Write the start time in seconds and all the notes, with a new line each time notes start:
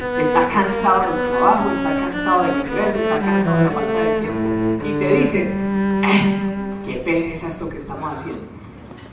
0.00 B3
0.49 A#3
1.03 B3
1.58 C#4
2.12 D4
2.39 C#4
2.68 B3
2.94 A3
3.20 G3
3.44 E3
3.71 A3
4.26 A2
4.81 D3
5.33 G3